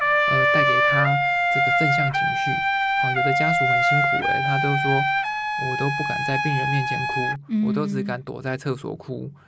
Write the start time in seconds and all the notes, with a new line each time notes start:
0.00 D5
1.04 F5
2.12 G5
3.15 F5
4.21 G5
5.23 G#5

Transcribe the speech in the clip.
呃带给他这个正向情绪。好，有的家属很辛苦，诶，他都说我都不敢在病人面前哭，嗯，我都只敢躲在厕所哭，